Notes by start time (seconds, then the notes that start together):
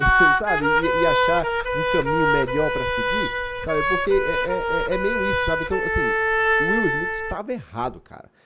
0.00 F#4
0.45 G#4
0.61 A#4
0.82 B4
1.42 A#4
1.64 B4
2.04 A#4
2.47 B4
3.67 C#5
4.09 B4
4.48 A#4
4.90 B4
5.70 A4